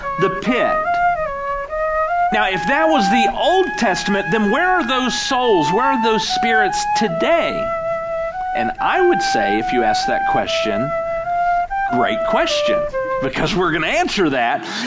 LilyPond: \new Staff \with { instrumentName = "flute" } { \time 4/4 \tempo 4 = 144 cis''4 dis''4 f''8. dis''16 cis''4 | dis''4 f''8 fis''8 gis''4 g''4 | gis''1~ | gis''4 a''2 fis''4 |
gis''4 e''2. | fis''4 g''2 fis''4 | g''4 e''2 f''4 | g''8 f''8 e''4 d''4 c''4 | }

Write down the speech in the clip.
the pit. Now, if that was the Old Testament, then where are those souls? Where are those spirits today? And I would say, if you ask that question, great question, because we're going to answer that.